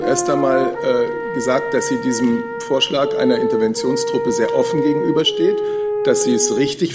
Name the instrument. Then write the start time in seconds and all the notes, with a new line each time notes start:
horn
0.00 F4
0.73 A#4
3.01 A4
3.74 A#4
5.23 G#4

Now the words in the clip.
erst einmal äh, gesagt, dass sie diesem Vorschlag einer Interventionstruppe sehr offen gegenübersteht, dass sie es richtig